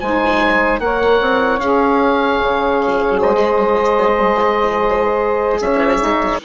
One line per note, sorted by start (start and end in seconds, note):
0.00 0.79 G#3
0.00 0.81 D#4
0.00 0.81 C5
0.00 0.80 G#5
0.79 1.19 A#3
0.79 1.60 A#4
0.79 3.19 C#5
0.79 1.59 F#5
1.21 1.58 C4
1.58 2.38 C#4
1.58 6.39 G#4
1.58 3.19 F5
2.42 3.22 C#3
3.19 5.60 G#3
3.19 5.59 C5
3.19 5.61 D#5
5.60 6.00 C#4
5.60 6.39 C#5
5.60 6.39 E5
6.01 6.39 D#4